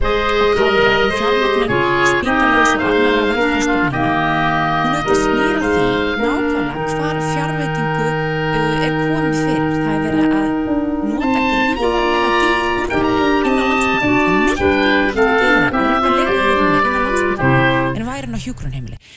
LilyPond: <<
  \new Staff \with { instrumentName = "oboe" } { \time 4/4 \tempo 4 = 107 dis''2. cis''4 | dis''4 f''2 dis''4~ | dis''2 f''2 | g''1~ |
g''1 | a''4 ais''2 g''16 ais''8. | a''2 g''4 f''4 | e''4 d''2 c''4 | }
  \new Staff \with { instrumentName = "oboe" } { \time 4/4 c''4 ais'4 c''4 gis'4 | g'4 c''4 ais'8 f'8 g'4~ | g'4 ais'4 c''4 ais'4~ | ais'1~ |
ais'1 | c''4 d''2 ais'4 | dis''4 d''4 b'4 a'4 | g'8 c''4. b'4 g'4 | }
  \new Staff \with { instrumentName = "clarinet" } { \time 4/4 gis'4 ais'4 gis'8 g'8 f'4 | dis'2 d'4 ais4~ | ais4 dis'2 d'4 | dis'1~ |
dis'1~ | dis'4 f'2 g'4~ | g'4 fis'4 d'4 c'8 d'8 | e'8 f'8 g'8 d'8 g'8 f'8 e'4 | }
  \new Staff \with { instrumentName = "tuba" } { \time 4/4 gis4 g4 gis4 cis4 | c'8 ais8 gis4 ais4 dis4~ | dis4 g4 gis4 ais4 | dis1~ |
dis2 dis'4 d'4 | c'4 ais2 dis'8 d'8 | c'4 d'4 g4 a8 b8 | c'4 g2 c4 | }
>>